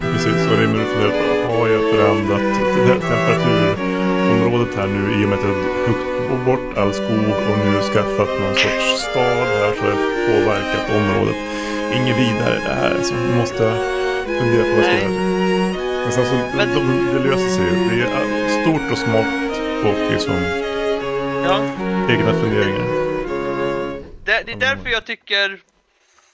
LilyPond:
<<
  \new Staff \with { instrumentName = "violin" } { \time 4/4 \tempo 4 = 80 e''4 d''4 cis''4 b'4 | e''8 d''8 cis''4 b'2~ | b'4 d''2 dis''4 | f''4 g''2 gis''4~ |
gis''2 fis''4 gis''4 | ais''4 gis''2 ais''4 | gis''4 fis''4 dis''4 f''8 dis''8 | cis''4 ais'4 b'4 cis''4 | }
  \new Staff \with { instrumentName = "violin" } { \time 4/4 g'4 fis'8 gis'8 a'4 b'4 | cis''8 b'8 ais'4 fis'2~ | fis'4 b'2 c''4 | d''8 c''8 ais'4 dis''8 cis''8 c''4~ |
c''4 cis''2 b'4 | ais'4 dis''4 cis''2 | c''4 ais'4. gis'4.~ | gis'4 fis'2 f'4 | }
  \new Staff \with { instrumentName = "viola" } { \time 4/4 b8 cis'8 d'4 e'4. fis'8 | g'4 cis'4 d'2~ | d'4 g'2. | gis'4 g'8 f'8 dis'2~ |
dis'4 f'4 fis'4 f'4 | fis'2 f'4 fis'8 f'8 | dis'4 cis'4 dis'4 cis'4~ | cis'2 fis4 gis4 | }
  \new Staff \with { instrumentName = "cello" } { \time 4/4 e4 b4 a4 g8 fis8 | e4 fis4 b2~ | b4 g2 c'4 | ais4 dis'8 d'8 c'8 ais8 gis4~ |
gis4 cis'8 c'8 ais4 gis4 | fis4 b4 cis'4 fis4 | gis4 ais4 c'4 cis'4 | cis4 fis8 e8 dis4 cis4 | }
>>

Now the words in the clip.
Precis, och Rimmer funderar på, har jag förändrat te- temperaturområdet här nu i och med att jag har huggit bort all skog och nu skaffat någon sorts stad här så har jag påverkat området. Inget vidare det här, alltså, nu måste jag fundera på vad jag ska Nej. göra. Typ. Men sen så, Men- de, de, det löser sig ju. Det är äh, stort och smått och liksom Ja. egna funderingar. Det, det är därför jag tycker...